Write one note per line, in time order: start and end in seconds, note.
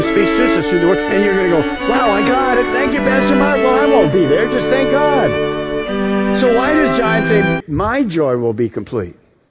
0.00 0.61 C#4
0.00 0.61 E4
0.00 1.75 A4
0.00 0.59 E5
0.59 1.48 D4
0.59 1.78 D4
0.59 2.92 F#5
1.50 1.76 C#4
1.76 2.05 B3
1.76 2.37 C#4
1.76 2.33 C#5
2.06 2.35 A#3
2.33 2.64 B3
2.33 3.50 D4
2.33 2.92 F#4
2.67 2.96 A3
2.94 3.52 G3
2.94 3.52 B4
2.94 3.80 E5
3.50 4.10 A3
3.50 4.08 C#4
3.50 4.10 A4
3.80 6.43 D5
4.11 5.87 D3
4.11 5.85 A3
4.11 5.86 F#4
5.85 6.46 G3
5.85 6.43 B3
5.85 7.60 G4
6.43 7.60 C4
6.43 7.04 C4
6.43 7.03 E5
7.03 7.60 E3
7.03 7.60 G5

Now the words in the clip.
speaks to us, is through the Word. And you're going to go, wow, I got it. Thank you, Pastor Mark. Well, I won't be there. Just thank God. So why does John say, my joy will be complete?